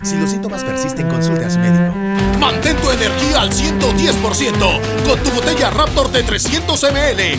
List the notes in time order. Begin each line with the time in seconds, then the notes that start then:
0.01 G3
0.52 C4
0.96 E3
1.44 F3
1.92 G3
2.42 A3
2.65 B3
2.91 C4
3.38 G3
4.34 G#3
4.73 A3
5.18 B3